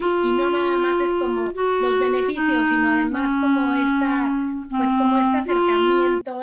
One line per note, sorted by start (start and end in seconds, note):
0.00 1.54 F4
1.54 2.32 F#4
2.34 3.09 D#4
3.09 4.65 C#4
4.70 5.45 C4
5.45 6.21 F4